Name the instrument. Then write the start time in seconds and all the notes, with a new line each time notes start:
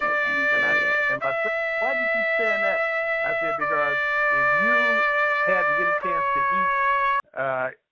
trumpet
0.00 D5
1.21 E5
3.59 D5
6.01 C#5